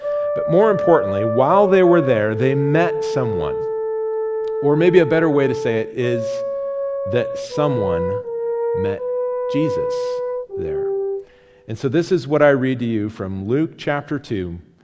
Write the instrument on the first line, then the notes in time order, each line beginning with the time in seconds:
horn
0.00 D5
1.48 C#5
2.23 A4
6.00 C#5
7.50 B4
8.23 A#4
8.97 B4
10.49 G4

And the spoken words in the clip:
But more importantly, while they were there, they met someone. Or maybe a better way to say it is that someone met Jesus there. And so this is what I read to you from Luke chapter 2,